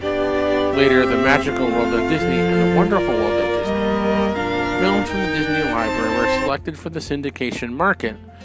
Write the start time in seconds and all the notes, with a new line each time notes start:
0.00 B3 D4 G4 D5
0.72 C4 E5
1.45 A3 F4 F5
2.18 F3 F4 A4
2.91 A#3 A#4 D5
3.63 G3 A#3 D#5
4.33 A#2 D4 F5
5.06 D#4 G5
5.42 D4
5.77 C4 C5 A5